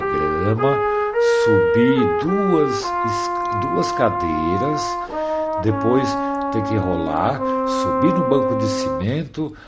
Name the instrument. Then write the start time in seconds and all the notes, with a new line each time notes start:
trombone
0.00 G4
0.58 G#4
1.13 A#4
1.97 G#4
2.27 G4
2.83 F4
5.11 D#4
5.66 C#4
7.36 C4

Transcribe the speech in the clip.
grama, subir duas, duas cadeiras, depois tem que rolar, subir no banco de cimento,